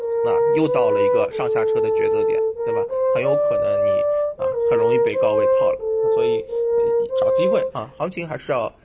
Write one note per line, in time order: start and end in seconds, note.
0.00 0.64 A#4
0.64 1.29 B4
1.31 2.55 A4
2.55 2.88 A#4
2.89 3.21 C5
3.21 4.34 D5
4.38 4.53 C5
4.53 5.12 A#4
5.12 5.77 C5
5.79 6.43 A4
6.48 7.09 A#4
7.09 7.74 C5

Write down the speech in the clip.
那又到了一个上下车的抉择点，对吧？很有可能你啊很容易被高位套了，所以找机会啊，行情还是要